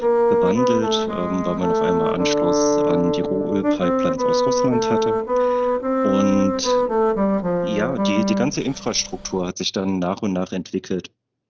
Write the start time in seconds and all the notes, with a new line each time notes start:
0.00 A#3
0.54 B3
0.81 A3
1.07 G#3
1.60 A3
2.16 D3
3.61 D4
3.80 C4
4.16 B3
4.70 A3
5.26 B3
5.81 C4
6.62 B3
6.88 A3
7.15 G3
7.42 F3
7.96 G3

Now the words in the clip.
gewandelt, ähm, weil man auf einmal Anschluss an die Rohölpipelines aus Russland hatte. Und ja, die, die ganze Infrastruktur hat sich dann nach und nach entwickelt.